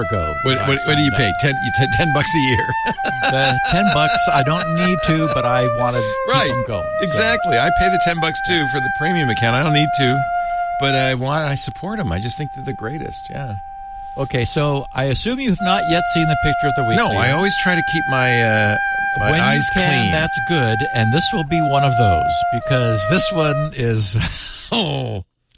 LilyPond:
\new Staff \with { instrumentName = "flute" } { \time 4/4 \tempo 4 = 81 e''4 f''4 g''4 a''4 | g''4 f''4 dis''4 d''4 | c''4 dis''4 f''4 g''4~ | g''4 f''2 g''4~ |
g''1~ | g''4 f''2 g''4~ | g''1~ | g''4 f''4. dis''4. | }